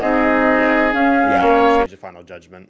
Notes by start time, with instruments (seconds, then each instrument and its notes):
0.00 bassoon C4, clarinet D#4, oboe G#4, flute D#5
0.92 clarinet C#4, bassoon C#4, flute F5
1.39 bassoon A#3, oboe C#5